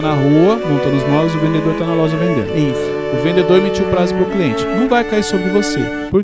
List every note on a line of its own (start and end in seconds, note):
0.00 0.30 D4
0.00 1.21 F#4
0.00 0.58 A4
0.00 1.83 D5
0.32 0.61 C#4
0.61 0.90 B3
0.61 1.83 B4
0.90 1.20 A3
1.21 1.84 G#3
1.21 2.44 E4
1.83 2.45 A3
1.83 6.11 A4
1.83 2.45 C#5
2.45 3.68 D3
2.45 4.27 F#4
2.45 4.29 D5
3.68 4.29 F#3
4.27 4.90 A3
4.27 4.88 C#4
4.27 4.88 E5
4.88 6.12 D4
4.88 6.11 F#5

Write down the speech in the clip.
na rua montando os móveis, o vendedor tá na loja vendendo. Isso. É. O vendedor emitiu o prazo para o cliente. Não vai cair sobre você. Por